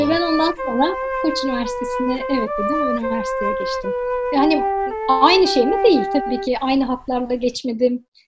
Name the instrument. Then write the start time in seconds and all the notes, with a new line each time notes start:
flute
0.00 D5
0.57 C5
1.63 B4
2.19 C5
2.45 D5
3.01 C5
3.82 B4
4.36 G4
4.90 A4
5.43 G4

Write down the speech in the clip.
Ve ben ondan sonra Koç Üniversitesi'ne evet dedim ve üniversiteye geçtim. Yani aynı şey mi? Değil. Tabii ki aynı haklarla geçmedim.